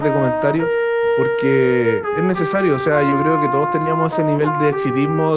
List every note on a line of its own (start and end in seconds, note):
0.00 0.58 D#4
0.58 2.03 A#4
2.03 2.33 G#4
2.34 2.92 G4
2.92 4.10 F4
4.10 4.40 D#4
4.44 4.72 F4
4.72 5.30 G4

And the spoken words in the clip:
de comentarios porque es necesario, o sea, yo creo que todos teníamos ese nivel de exitismo